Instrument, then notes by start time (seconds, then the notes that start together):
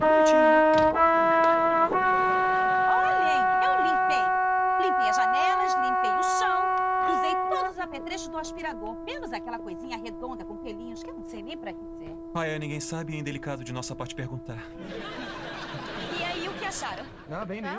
trombone
0.00 D#4
0.94 E4
1.93 F#4
7.72 E4